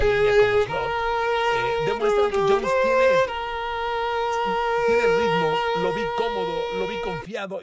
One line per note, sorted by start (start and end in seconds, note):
0.00 0.66 G#4
0.68 1.99 A#4
1.99 2.32 G#4
2.32 2.62 G4
2.62 3.27 C5
3.27 7.22 A#4